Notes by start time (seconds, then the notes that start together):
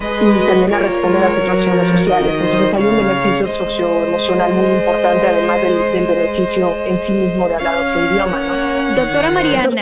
0.00 G#3 G#4 B4 D#5
0.33 F#4
0.69 A#3 F4 A#4 C#5
1.02 G#3
1.39 F#3 F#4
1.72 F3
2.06 D#3 D#5
2.40 C5
2.75 C#3 G#4 C#5 F5
3.43 G#3 C5 D#5
7.57 C#4 C#5 F5
8.26 A#3 C#4 F#5
8.97 D#3 D#4
9.32 C5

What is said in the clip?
y también a responder a situaciones sociales. Entonces hay un beneficio socioemocional muy importante, además del, del beneficio en sí mismo de hablar otro idioma, ¿no? Doctora Mariana.